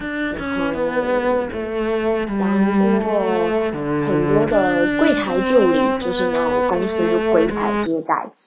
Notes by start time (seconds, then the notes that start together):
0.00 D4
0.39 C#4
0.74 B3
1.52 A3
2.27 G3
3.01 A3
3.73 D3
4.50 D4
5.26 C4
6.00 B3
6.73 A3
7.50 G#3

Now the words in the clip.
然后当过很多的柜台助理，就是那种公司柜台接待